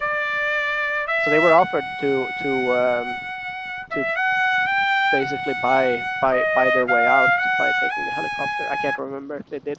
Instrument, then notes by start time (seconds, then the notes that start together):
trumpet
0.00 D5
1.07 E5
1.59 F#5
3.90 E5
4.16 F#5
4.67 G5
5.20 F#5
6.30 D#5
6.87 F5
7.38 F#5
7.90 G#5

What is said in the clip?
So they were offered to to um, to basically buy buy buy their way out by taking the helicopter. I can't remember if they did.